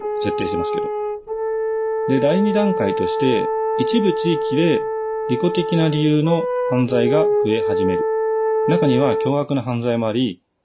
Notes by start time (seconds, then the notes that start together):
0.00 G#4
1.26 A4
6.22 B4
6.88 G#4
7.48 A4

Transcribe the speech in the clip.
設定してますけど。で、第二段階として、一部地域で利己的な理由の犯罪が増え始める。中には凶悪な犯罪もあり、